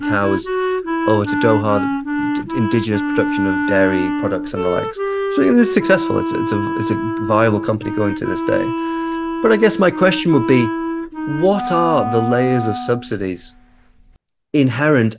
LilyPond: \new Staff \with { instrumentName = "clarinet" } { \time 4/4 \tempo 4 = 146 d'8 e'8 fis'4 e'4 d'4 | cis'4 d'4 e'4 d'4~ | d'2. a'4 | g'4. fis'8 e'2~ |
e'2. dis'4 | e'1 | dis'4 e'2 dis'4 | b1 | }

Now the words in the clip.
cows over to Doha, the indigenous production of dairy products and the likes. So it's successful. It's it's a it's a viable company going to this day. But I guess my question would be, what are the layers of subsidies inherent